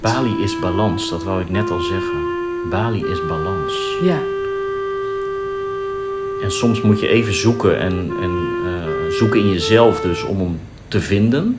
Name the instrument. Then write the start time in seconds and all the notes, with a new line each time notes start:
clarinet
0.01 E4
1.50 F4
2.99 G4
8.06 F4
8.82 G4
9.57 A4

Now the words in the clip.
Bali is balans, dat wou ik net al zeggen. Bali is balans. Ja, En soms moet je even zoeken en, en eh, zoeken in jezelf dus om hem te vinden.